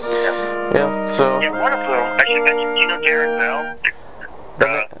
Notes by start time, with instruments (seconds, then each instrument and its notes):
0.00 bassoon A#3, saxophone F4, clarinet A#4, trumpet D5
0.37 bassoon G#3
0.74 bassoon G3, saxophone D#4, trumpet D#5
1.47 bassoon G#3, clarinet C5, trumpet F5
2.26 bassoon A#3, saxophone D4, clarinet A#4
2.98 bassoon D#3, saxophone A#3, trumpet G5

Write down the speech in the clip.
Yeah. yeah. So Yeah, one of whom I should mention. Do you know Darrin Bell? The Uh,